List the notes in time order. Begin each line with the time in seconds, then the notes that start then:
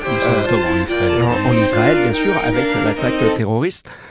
0.00 E4 G4 C5 G5
0.45 F4 A5
0.65 E4
0.87 A#3 F4 D5 G5
1.08 A5
1.20 A#5
1.27 C4 D#4 C5 A5
1.51 G5
1.71 D4 F4 F5
1.93 A#4
2.11 D#4 G5
2.53 A#3 D4 F5
2.96 C4 D#4 D#5
3.18 A4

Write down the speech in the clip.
Le 7 octobre en Israël. En, Israël, bien sûr, avec l'attaque terroriste